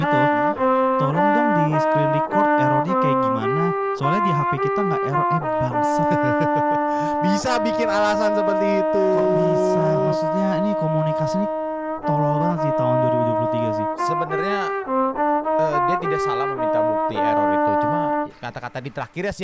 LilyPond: \new Staff \with { instrumentName = "trombone" } { \time 4/4 \tempo 4 = 105 d'4 c'4 d'4 dis'4 | d'4 c'4 g'4 f'4 | g'4 f'8 dis'8 d'2~ | d'4 dis'2.~ |
dis'1~ | dis'4 d'4 dis'2~ | dis'8 f'8 g'4 c'8 d'8 dis'8 f'8 | g'4 dis'4 d'2 | }